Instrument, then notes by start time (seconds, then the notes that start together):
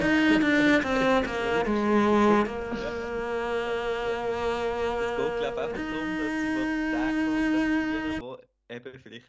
cello
0.00 D#4
0.41 D4
0.82 C4
1.25 A#3
1.65 G#3
2.45 A#3
5.75 D#4